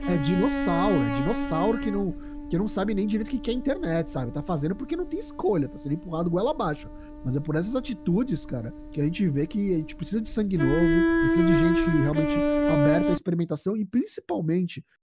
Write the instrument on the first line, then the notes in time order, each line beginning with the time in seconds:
viola
0.00 C#4
2.03 D4
10.57 E4
12.14 D4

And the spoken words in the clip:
É dinossauro, é dinossauro que não, que não sabe nem direito o que é internet, sabe? Tá fazendo porque não tem escolha, tá sendo empurrado goela abaixo. Mas é por essas atitudes, cara, que a gente vê que a gente precisa de sangue novo, precisa de gente realmente aberta à experimentação e principalmente